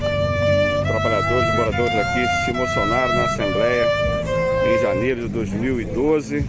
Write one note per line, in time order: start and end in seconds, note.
0.00 0.84 D5
0.84 1.68 E5
1.71 2.54 F5
2.54 3.38 E5
3.38 4.23 D5
4.25 5.10 C5